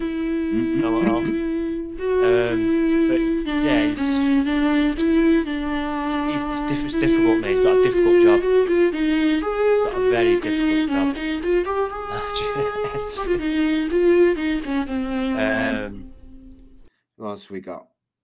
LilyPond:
\new Staff \with { instrumentName = "viola" } { \time 4/4 \tempo 4 = 121 e'1 | fis'4 e'2 d'4 | cis'4 d'4 e'4 d'4~ | d'2 e'4 fis'4 |
f'4 fis'8 f'8 dis'4 gis'4 | fis'8 f'8 dis'4 cis'8 dis'8 f'8 g'8 | gis'2~ gis'8 g'16 f'16 dis'4 | f'4 dis'8 cis'8 c'2 | }